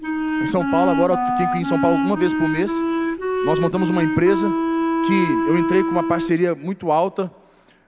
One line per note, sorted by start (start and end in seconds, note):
0.00 0.53 D#4
0.55 1.07 C#4
1.07 1.60 B3
1.60 2.12 C#4
2.12 2.64 D#4
2.64 3.16 E4
3.17 3.70 F#4
3.72 4.22 D#4
4.22 6.31 E4